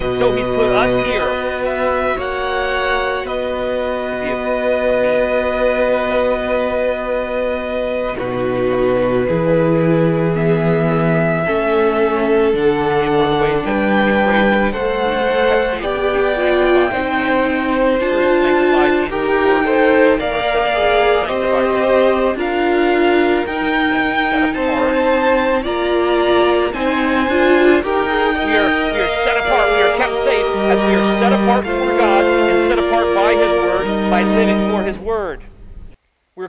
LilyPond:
<<
  \new Staff \with { instrumentName = "violin" } { \time 4/4 \tempo 4 = 55 dis''4. e''8 fis''4 dis''4~ | dis''2.~ dis''8 b'8~ | b'4. e''2 fis''8~ | fis''8 g''4 fis''4 g''4.~ |
g''8 a''4 g''4 f''4 dis''8~ | dis''8 f''4 g''4 a''4 ais''8~ | ais''8 gis''4 g''4 f''4 dis''8~ | dis''4 f''4 d''4 dis''4 | }
  \new Staff \with { instrumentName = "violin" } { \time 4/4 b'2 cis''4 b'4~ | b'2.~ b'8 fis'8~ | fis'8 gis'2 a'4.~ | a'8 b'4 c''4 d''4 c''8~ |
c''4. ais'8 c''8 d''4 c''8~ | c''8 ais'2 c''4 d''8~ | d''8 c''4 ais'8 dis''4 d''8 ais'8~ | ais'4 c''4 ais'2 | }
  \new Staff \with { instrumentName = "viola" } { \time 4/4 fis'1~ | fis'2.~ fis'8 dis'8~ | dis'8 e'4 b4 cis'4 d'8~ | d'4. a'4 g'8 f'8 dis'8~ |
dis'8 f'4 g'8 a'8 ais'8 gis'8 g'8~ | g'8 f'4 dis'2 f'8~ | f'8 dis'8 f'8 g'16 gis'16 ais'4 gis'8 g'8~ | g'4 f'2 dis'4 | }
  \new Staff \with { instrumentName = "cello" } { \time 4/4 b,4 b4 ais4 b4~ | b2.~ b8 b,8~ | b,8 e2 a4 d8~ | d8 g4 a4 b4 c'8~ |
c'8 d'4 dis'4 ais4 c'8~ | c'8 d'4 dis'4 c'4 ais8~ | ais8 c'8 d'8 dis'4 ais4. | g4 a4 ais4 g4 | }
>>